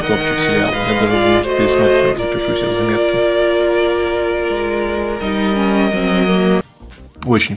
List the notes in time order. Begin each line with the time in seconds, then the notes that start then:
0.00 D#3 A#4 D#5 F#5
0.72 G#3 B4 F5
1.09 F4 D5
1.43 A3 F#4 C5 D#5
2.14 A#3 F4 A#4 D5
4.48 G#3
5.19 G3 D#4 D#5
5.54 C#4
5.92 F#3 C4
6.27 A#3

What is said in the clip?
топчик сериал. Я даже, может, пересмотрю, запишу себе в заметки. Очень